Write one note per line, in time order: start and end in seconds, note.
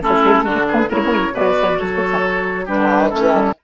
0.01 0.45 A3
0.01 0.46 C#4
0.01 0.43 E4
0.01 0.68 A4
0.43 0.89 D3
0.43 0.89 D4
0.43 0.66 F#4
0.67 0.89 G#4
0.67 0.91 B4
0.89 1.32 C#3
0.89 1.33 E4
0.89 1.33 A#4
0.89 1.35 C#5
1.32 1.77 B2
1.32 2.67 F#4
1.32 1.78 B4
1.32 1.78 D5
1.78 2.68 F#3
1.78 2.65 A4
1.78 2.67 C#5
2.65 3.12 G3
2.65 3.11 D4
2.65 3.09 G4
2.65 3.10 B4
3.09 3.33 A3
3.09 3.53 C#4
3.09 3.53 E4
3.09 3.53 A4
3.33 3.53 G3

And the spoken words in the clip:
essas redes e de contribuir para essa discussão. Cláudia,